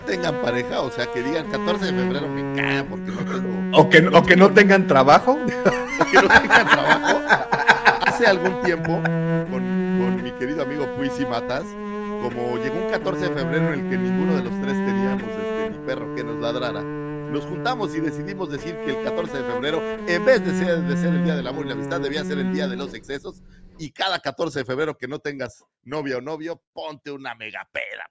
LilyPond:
\new Staff \with { instrumentName = "cello" } { \time 4/4 \tempo 4 = 84 b4 ais4 gis8 fis8 cis4 | fis2.~ fis16 b8.~ | b16 cis'4 d'4 ais4 b8.~ | b16 e4 fis4 b4.~ b16~ |
b16 gis4 a4 d8 e8 fis8.~ | fis16 g4 a8. d2~ | d2 a4 b8 a8 | gis8 fis8 f4 cis4 fis4 | }